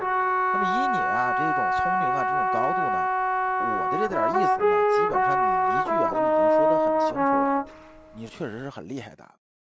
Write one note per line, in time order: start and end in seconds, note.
0.00 4.10 F#4
4.11 4.33 E4
4.33 4.59 F#4
4.59 5.10 G#4
5.12 5.86 F#4
5.86 6.12 E4
6.12 7.14 D#4
7.14 7.65 C#4